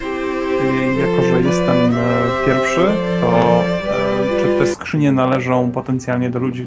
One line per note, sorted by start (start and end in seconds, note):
0.00 0.95 C4
0.00 0.95 E4
0.00 0.94 G4
0.00 1.42 C5
0.94 1.90 F3
0.94 1.91 F4
0.94 1.41 A4
1.43 1.91 B4
1.43 1.91 D5
1.91 2.87 C4
1.91 2.84 G4
1.91 3.82 C5
1.91 2.86 E5
2.84 3.80 F3
2.84 3.80 A4
2.84 4.74 D5
3.80 4.74 G3
3.80 4.28 G4
3.80 4.74 B4
4.28 4.74 F4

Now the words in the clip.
y, jako, że jestem e, pierwszy, to e, czy te skrzynie należą potencjalnie do ludzi,